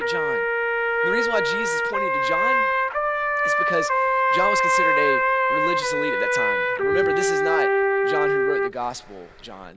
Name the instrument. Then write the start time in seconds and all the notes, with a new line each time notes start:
trumpet
0.00 A#4
1.93 C5
2.93 D5
3.89 C5
5.81 B4
6.79 G4